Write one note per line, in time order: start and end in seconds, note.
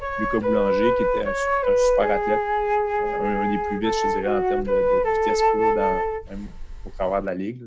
0.00 0.40 C#5
0.42 1.22 B4
1.24 1.63 C#5
1.63 2.01 B4
2.01 3.82 G#4
3.82 4.21 A4
4.21 4.62 F#4
4.66 5.04 B4
5.04 6.25 A4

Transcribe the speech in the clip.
Lucas Boulanger, qui était, qui un super athlète, euh, un, des plus vite, je dirais, en termes de, vitesse pure, dans, même au travers de la ligue.